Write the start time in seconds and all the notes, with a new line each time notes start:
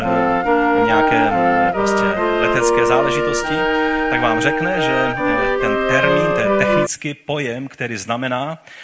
0.00 F3 C4 A4 F5
0.43 A#3 D4 A#4
0.87 D#3 D#4 G5
1.07 D4
1.28 F3 C4 A4 F5
1.72 G3 G4 A#4 D#5
2.15 A3 F4 C5
2.56 A#3 A#4 D5
3.41 D#3 D#4 G5
4.72 D#4 A#4 D#5
5.15 B3 D4 D5
5.37 G4
5.58 C4 C5 D#5
6.01 F3 G#4 D5
6.42 G3 G4 B4
6.67 F4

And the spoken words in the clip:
o nějaké prostě letecké záležitosti, tak vám řekne, že ten termín, to je technický pojem, který znamená,